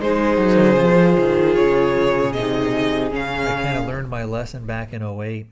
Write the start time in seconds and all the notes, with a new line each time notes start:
0.00 G#3 D#4 G#4 C5
0.37 F#3
0.75 F3 F4
1.19 D#3
1.55 C#3 C#5
2.32 C3 D#4 D#5
3.10 C#3 C#4 F5